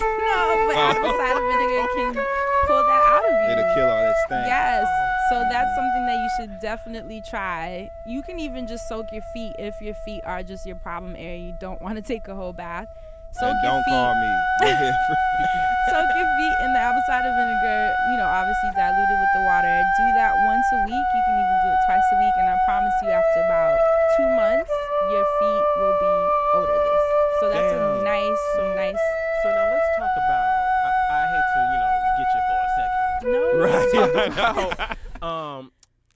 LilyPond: \new Staff \with { instrumentName = "flute" } { \time 4/4 \tempo 4 = 56 a'4 b'4 cis''8 d''8 e''4 | fis''2 e''2~ | e''1~ | e''8 fis''2.~ fis''8~ |
fis''4. g''2 fis''8~ | fis''4. e''4. d''4~ | d''2. e''4 | fis''2. b'4 | }